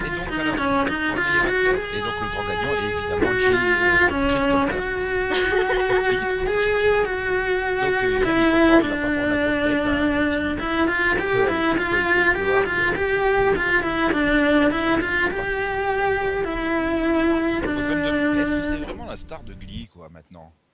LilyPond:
\new Staff \with { instrumentName = "cello" } { \time 4/4 \tempo 4 = 102 f'8 dis'8 cis'8 dis'8 f'8 fis'8 gis'4~ | gis'4. fis'8 f'4 cis'4 | fis'2. gis'4 | fis'2 e'4 d'4~ |
d'2 e'8 f'8 g'8 e'8 | f'4 g'8 f'8 g'4 f'8 e'8 | d'4 e'8 f'8 g'2 | e'2 d'2 | }